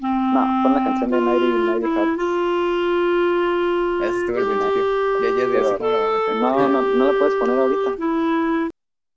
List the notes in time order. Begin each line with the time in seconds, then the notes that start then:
0.00 C4
1.09 F4
1.80 E4
2.17 F4
4.34 G4
5.79 A4
6.54 G4
7.97 E4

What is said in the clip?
No, pon la canción de 90, 90 Hertz. Eso estuvo al principio. Ya, ya, ya sé cómo lo voy a meter. No, no, no la puedes poner ahorita.